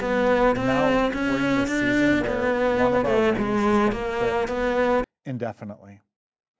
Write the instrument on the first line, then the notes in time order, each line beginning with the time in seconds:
cello
0.00 B3
0.56 C4
1.13 C#4
1.67 D4
2.26 B3
3.05 A3
3.38 G#3
3.92 A#3
4.48 B3